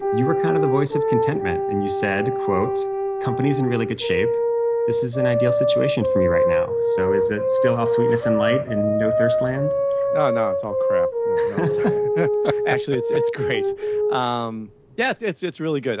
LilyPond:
\new Staff \with { instrumentName = "horn" } { \time 4/4 \tempo 4 = 135 g'2 a'4 g'4~ | g'1~ | g'4 ais'2~ ais'8 d''8~ | d''4. c''4. ais'4~ |
ais'8 c''4 ais'4 d''4 dis''8~ | dis''4. cis''2~ cis''8 | c''4 ais'4 gis'2~ | gis'4 ais'4 gis'8 g'8 gis'4 | }